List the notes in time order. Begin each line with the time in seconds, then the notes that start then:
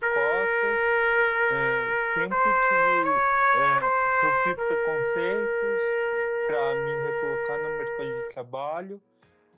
0.01 A#4
2.30 C5
3.04 C#5
3.81 C5
4.57 A#4